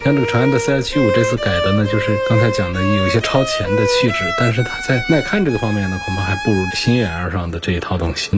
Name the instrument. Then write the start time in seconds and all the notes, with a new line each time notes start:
violin
0.00 A#4
0.91 C5
1.37 D5
1.84 C5
2.73 C#5
3.20 D#5
3.64 B4
4.08 E5
4.54 F#5
5.48 G#5